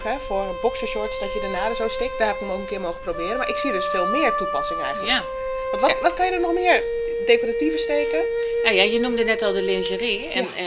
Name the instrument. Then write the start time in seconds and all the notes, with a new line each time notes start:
viola
0.00 C5
3.12 D5
5.19 C5
6.20 A#4